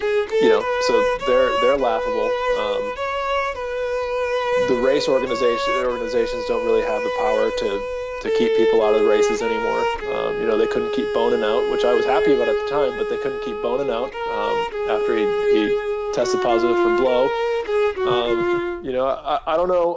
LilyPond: \new Staff \with { instrumentName = "violin" } { \time 4/4 \tempo 4 = 102 gis'8 a'8 b'4 cis''4 b'4~ | b'4 cis''4 b'2~ | b'4 cis''4 b'2~ | b'2 a'4 gis'4 |
ais'4 gis'2.~ | gis'1 | ais'4 gis'2~ gis'8 fis'8 | f'4 ais'4 gis'8 fis'8 f'4 | }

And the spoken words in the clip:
you know, so they're they're laughable. Um, yeah. The race organization organizations don't really have the power to to keep people out of the races anymore. Um, you know, they couldn't keep Boonen out, which I was happy about at the time, but they couldn't keep Boonen out um, after he he tested positive for blow. Um, you know, I, I, don't know.